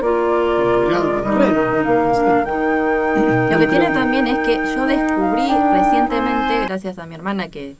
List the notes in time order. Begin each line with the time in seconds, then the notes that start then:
0.00 A#3 F4 A#4 D5
0.92 G#3
1.22 G3 D#4 D#5
1.52 D#3
1.84 A#3 F5
2.13 D4
2.44 D#3 D#4 G5
4.84 D#4
5.19 F5
5.47 D4 G5
6.08 C4 C5 G#5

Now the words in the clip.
por colgado por las redes, digo, no sé. Lo No que tiene también es que yo descubrí recientemente, gracias a mi hermana que